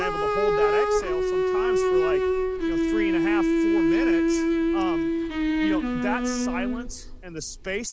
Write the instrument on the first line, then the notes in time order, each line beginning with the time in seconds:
viola
0.00 G#4
1.04 F#4
2.60 E4
5.30 D#4
5.81 B3